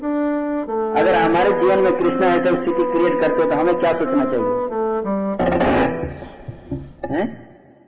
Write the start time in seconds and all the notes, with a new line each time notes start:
0.00 D4
0.66 A3
1.33 B3
2.00 C4
2.66 B3
4.03 C4
4.36 B3
4.69 A3
5.03 G3
5.38 F3
5.71 E3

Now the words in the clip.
अगर हमारे जीवन में कृष्णा ऐसा स्थिति क्रिएट करते तो हमें क्या सोचना चाहिए?